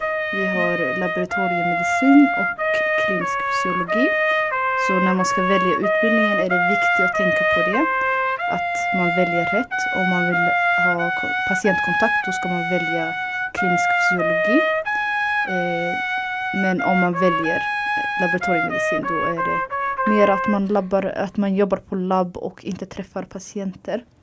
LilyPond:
\new Staff \with { instrumentName = "trumpet" } { \time 4/4 \tempo 4 = 93 dis''2 f''2 | dis''4 cis''4 dis''4 c''4 | cis''4 dis''4 f''4 dis''4 | c''4 f''2 fis''4 |
f''4 fis''4 gis''4 fis''4~ | fis''4 f''4 dis''4 gis''4 | fis''2 f''8 cis''8 gis''4~ | gis''8 f''8 dis''8 cis''8 c''8 cis''8 c''4 | }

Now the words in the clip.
Vi har laboratoriemedicin och klinisk fysiologi. Så när man ska välja utbildningen är det viktigt att tänka på det. Att man väljer rätt. Om man vill ha ko- patientkontakt då ska man välja klinisk fysiologi. Eh, men om man väljer eh, laboratoriemedicin då är det mer att man, labbar, att man jobbar på labb och inte träffar patienter.